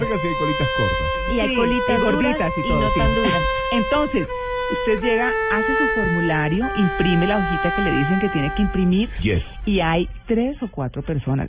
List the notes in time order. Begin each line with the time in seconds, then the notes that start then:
0.00 C5
1.53 B4
2.34 C5
4.27 B4
5.00 A4
6.61 G4